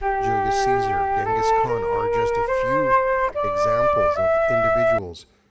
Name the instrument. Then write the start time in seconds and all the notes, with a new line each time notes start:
flute
0.01 G4
1.25 A4
1.67 A#4
2.47 C5
3.34 D5
4.16 E5